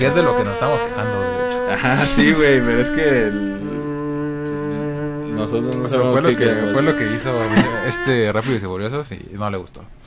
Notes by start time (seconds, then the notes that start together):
0.02 B3
0.45 A#3
0.89 B3
1.80 C#4
2.26 D4
3.60 D3
6.30 D4
7.23 E4
7.70 F4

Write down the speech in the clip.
Que es de lo que nos estamos quejando, de hecho. Ajá, sí, güey, pero es que el, pues, nosotros no O sea, sabemos fue, lo qué que, queremos. fue lo que hizo este Rápido y Furiosos y no le gustó.